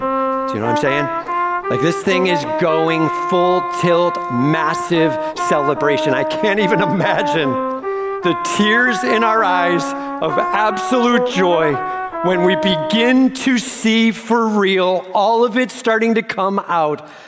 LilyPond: \new Staff \with { instrumentName = "trombone" } { \time 4/4 \tempo 4 = 146 c'4. d'8 e'4 f'4 | g'4 c'8 d'8 dis'8 g'8 f'4~ | f'1 | dis'4 f'4 dis'2 |
d'4 dis'8 d'8 c'4 g'4 | f'4. fis'8 f'8. dis'16 cis'4~ | cis'4 f'4 fis'4 b8 cis'8 | dis'16 e'16 fis'4 e'8 dis'2 | }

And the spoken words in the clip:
Do you know what I'm saying? Like this thing is going full tilt, massive celebration. I can't even imagine the tears in our eyes of absolute joy when we begin to see for real all of it starting to come out